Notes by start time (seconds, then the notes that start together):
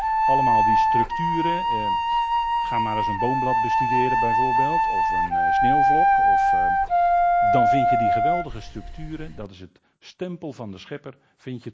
0.00 A5
1.08 A#5
3.17 A5
5.29 G5
6.89 F5